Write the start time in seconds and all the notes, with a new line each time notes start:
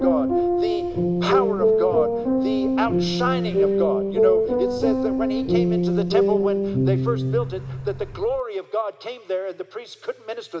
0.00 C4
0.29 F4
0.95 F3
1.27 G3
1.59 A3
1.92 A#3
2.24 C4
2.89 F3
3.52 G3
4.15 A3
4.48 B3
4.81 C4
5.48 F3
6.10 G3
6.74 C3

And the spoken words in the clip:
God, the power of God, the outshining of God. You know, it says that when he came into the temple, when they first built it, that the glory of God came there and the priests couldn't minister.